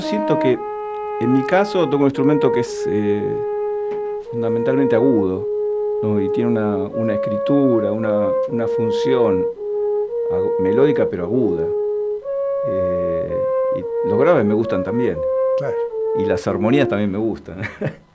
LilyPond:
\new Staff \with { instrumentName = "horn" } { \time 4/4 \tempo 4 = 113 dis'4 gis'2. | ais'4 gis'2. | ais'2 gis'2~ | gis'4 cis''2 c''4 |
ais'2 gis'4 ais'4~ | ais'4 gis'2 cis''4~ | cis''4 c''4 ais'4 gis'8 cis''8 | ais'8 c''4 ais'8 a'4 f'4 | }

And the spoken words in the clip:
siento que en mi caso toco un instrumento que es eh, fundamentalmente agudo ¿no? y tiene una, escritura, una, función melódica pero aguda. Eh, y los graves me gustan también. Claro. Y las armonías también me gustan.